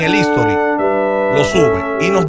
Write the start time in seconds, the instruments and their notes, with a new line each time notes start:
0.00 trombone D4, tuba D4, horn A4, trumpet F#5
0.78 tuba G3, horn B4, trumpet E5
1.51 tuba A3, trombone C#4, horn A4
1.93 horn G4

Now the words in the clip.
el history. Lo sube y nos